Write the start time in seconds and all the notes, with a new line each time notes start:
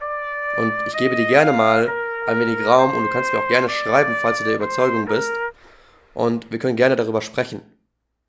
0.00 D5
0.92 D#5
1.36 F5
1.86 A#4
2.78 C5
3.67 D5
4.60 C5
5.07 A#4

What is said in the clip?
Und ich gebe dir gerne mal ein wenig Raum und du kannst mir auch gerne schreiben, falls du der Überzeugung bist. Und wir können gerne darüber sprechen.